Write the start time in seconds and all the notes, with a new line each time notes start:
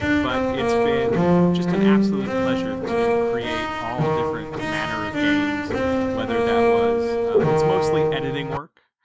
0.01 D4
0.29 C4
0.57 A#3
1.15 F3
1.71 G3
2.26 C4
2.87 A#3
3.43 D#4
3.98 D#3
4.59 D#4
5.13 D4
5.73 C4
6.28 A#3
7.42 D#3